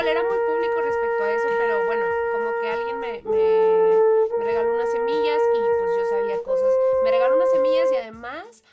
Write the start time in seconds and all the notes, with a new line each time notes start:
0.00 A#4
3.25 A4
4.30 A#4
6.46 C5